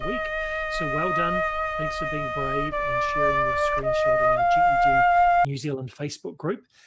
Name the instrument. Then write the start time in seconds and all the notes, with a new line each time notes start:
flute
0.00 D#5
2.71 D5
3.82 D#5
4.36 F5